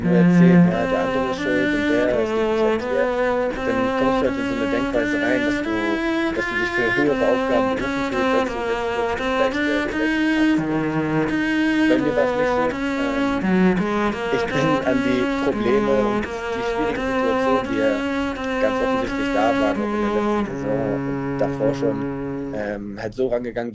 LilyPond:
\new Staff \with { instrumentName = "cello" } { \time 4/4 \tempo 4 = 85 f4 c'4 d'4 a4 | b4 c'4 cis'4 d'4 | e'4 f'4 c'4 cis'8 c'8 | ais4 c'8 d'8 dis'4 dis4 |
dis'4 b4 cis'4 fis8 gis8 | ais8 c'8 cis'4 gis4 ais4 | c'4 cis'4 c'4 cis'4 | gis4 cis2. | }